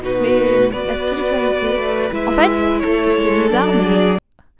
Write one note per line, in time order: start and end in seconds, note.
0.00 0.70 B2
0.00 0.72 D#4
0.00 0.72 F#4
0.00 0.72 B4
0.72 1.75 B3
0.72 2.11 F#4
0.72 2.81 B4
0.72 2.11 D5
1.75 2.10 A3
2.11 2.82 G#3
2.11 3.48 E4
2.11 2.79 E5
2.79 3.17 A3
2.79 3.85 A4
2.79 3.49 C#5
3.17 3.51 G#3
3.48 4.19 F#3
3.48 4.18 D4
3.48 4.19 D5
3.85 4.19 G#4